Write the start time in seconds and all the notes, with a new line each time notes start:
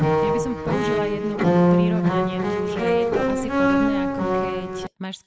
0.00 D#3
0.70 G#3
1.42 F3
2.08 F#3
2.43 G#3
2.78 A#3
3.15 C4
3.48 C#4
4.18 F#3